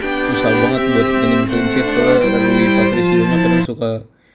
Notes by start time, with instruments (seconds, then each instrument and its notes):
0.00 cello B3, viola D4, violin G4 G5
0.73 cello C4, viola C4, violin E5
1.46 cello A3, violin C5 F#5
1.83 viola D4
2.20 cello G3, viola E4, violin G5
2.91 cello F3, viola F4, violin A5
3.30 viola E4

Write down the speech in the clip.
susah banget buat inin clean sheet soalnya Rui Patricio nya kadang suka